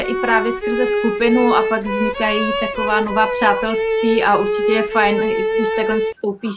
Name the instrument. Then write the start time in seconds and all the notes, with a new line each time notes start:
violin
0.01 F#4
0.61 G#4
1.21 A4
1.85 B4
2.13 C#5
2.74 B4
2.90 A4
3.07 B4
3.66 A4
4.29 G#4
4.90 A4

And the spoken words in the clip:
i právě skrze skupinu a pak vznikají taková nová přátelství a určitě je fajn, i když takhle vstoupíš